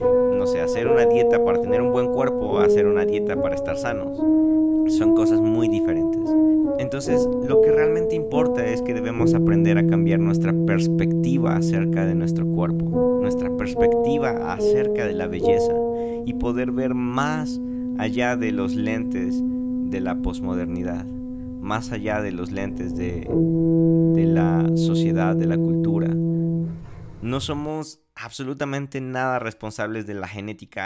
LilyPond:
\new Staff \with { instrumentName = "tuba" } { \time 4/4 \tempo 4 = 72 b4 ais4 b4 gis4 | cis'4 dis'4 e'4. dis'8 | cis'8 b8 a4 b4 e4~ | e2.~ e8 b8~ |
b8 ais4 gis4 ais4 b8~ | b1~ | b1 | e1 | }